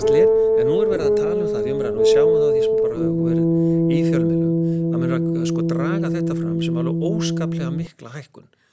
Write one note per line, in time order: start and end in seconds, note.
0.00 0.97 A3
0.98 1.95 G#3
1.95 2.93 A3
2.94 7.86 E3